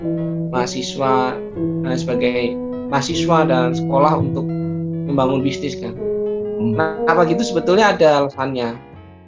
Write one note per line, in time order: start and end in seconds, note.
0.00 0.52 E3
0.54 1.02 F#3
1.02 1.54 G#3
1.55 2.07 E3
2.07 3.10 B3
3.11 5.18 E3
5.19 5.97 F#3
5.97 6.96 G#3
6.96 7.99 A#3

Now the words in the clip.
mahasiswa dan sebagai mahasiswa dan sekolah untuk membangun bisnis kan. Hmm. Nah, apa gitu sebetulnya ada alasannya.